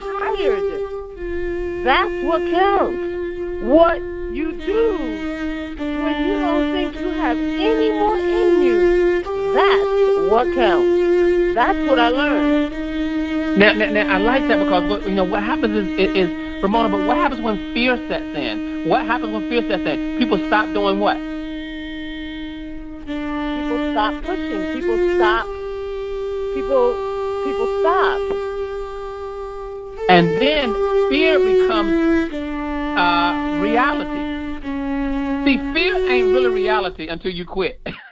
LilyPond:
\new Staff \with { instrumentName = "viola" } { \time 4/4 \tempo 4 = 52 g'4 f'2. | dis'4 d'4 dis'4 f'4 | g'4 f'4 dis'8 d'8 dis'4 | d'4 dis'4. d'8 dis'4~ |
dis'1 | d'4 dis'8 f'8 g'2~ | g'2 a'8 g'8 fis'8 e'8 | d'2 cis'4 fis'4 | }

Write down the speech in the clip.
tired, that's what counts. What you do when you don't think you have any more in you, that's what counts. That's what I learned. Now, now, now, I like that because what you know what happens is, is Ramona. But what happens when fear sets in? What happens when fear sets in? People stop doing what? People stop pushing. People stop. People people stop. And then fear becomes uh, reality. See, fear ain't really reality until you quit.